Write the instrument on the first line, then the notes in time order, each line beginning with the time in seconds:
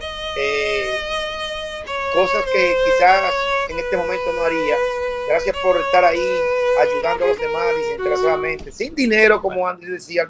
violin
0.00 D#5
1.86 C#5
2.45 C5
3.07 C#5
3.69 B4
5.53 C#5
6.14 B4
7.02 A#4
7.21 G#4
7.37 A#4
7.97 F#4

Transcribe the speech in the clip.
eh, cosas que quizás en este momento no haría. Gracias por estar ahí ayudando a los demás desinteresadamente, sin dinero, como Andrés decía al